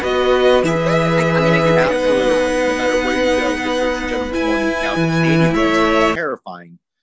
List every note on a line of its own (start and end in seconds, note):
0.00 0.63 B3
0.00 0.63 F#4
0.00 5.51 B4
0.00 0.64 D#5
0.63 1.85 E3
0.63 1.84 G#4
0.63 1.87 E5
1.84 4.33 B3
1.84 4.29 D#4
1.84 4.32 F#5
4.31 6.15 E4
4.31 4.95 E4
4.31 5.53 G#5
4.96 5.54 E3
5.53 6.15 A3
5.53 6.15 C#5
5.53 6.15 E5